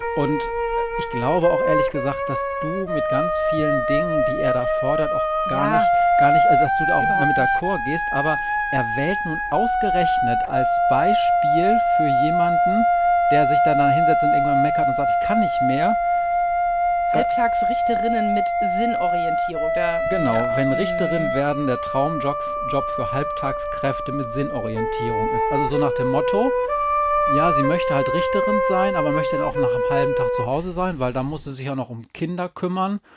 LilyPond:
\new Staff \with { instrumentName = "flute" } { \time 4/4 \tempo 4 = 63 ais'4. c''8 cis''4 dis''4~ | dis''2 f''4 g''4 | gis''2 fis''4 f''4~ | f''1~ |
f''1~ | f''8 e''2 d''4.~ | d''2 a'4 b'4 | d''4 c''2 b'4 | }